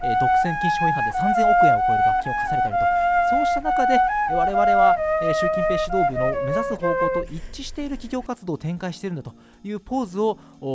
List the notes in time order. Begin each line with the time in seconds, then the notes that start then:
0.00 F#5
0.43 G#5
1.12 F#5
1.34 F5
1.76 F#5
2.24 G#5
2.46 F#5
2.70 F5
3.62 F#5
4.08 G#5
4.27 F#5
4.52 F5
4.96 D#5
5.88 F5
6.12 D#5
6.32 C#5
6.81 C5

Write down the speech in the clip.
独占禁止法違反で3000億円を超える罰金を課されたりと。そうした中で我々は習近平指導部の目指す方向と一致している企業活動を展開しているんだというポーズを